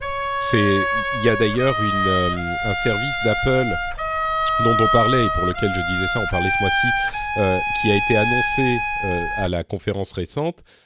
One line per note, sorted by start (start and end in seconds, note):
0.00 1.57 C#5
1.57 2.36 D#5
2.36 3.94 F5
3.97 5.54 D#5
5.54 6.32 F5
6.32 7.11 G5
7.12 9.48 G#5